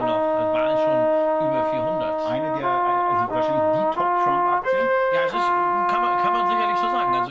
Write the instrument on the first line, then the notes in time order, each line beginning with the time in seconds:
trombone
0.00 D#4
2.62 F4
3.30 D#4
3.96 F4
4.64 C5
5.32 F4